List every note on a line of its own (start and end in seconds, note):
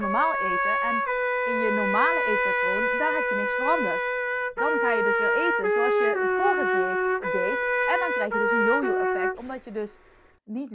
0.00 1.06 C#5
1.06 4.54 B4
4.57 5.63 A#4
5.63 6.15 G#4
6.15 7.22 F#4
7.22 8.29 B4
8.31 8.82 A#4
8.82 9.36 F#4